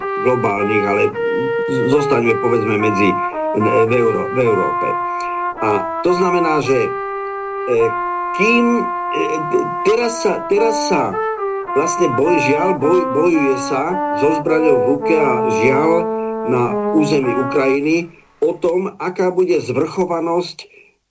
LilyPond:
\new Staff \with { instrumentName = "trombone" } { \time 4/4 \tempo 4 = 108 g'4 gis'4 ais'4. gis'8 | g'4 f'4 dis'8 f'8 g'4 | f'2 e'4 f'4 | g'2 f'2~ |
f'2 e'4 d'4 | a'8 g'8 f'4 d'4 c'4 | cis'4 d'4 b4 a4~ | a2 gis4 cis'4 | }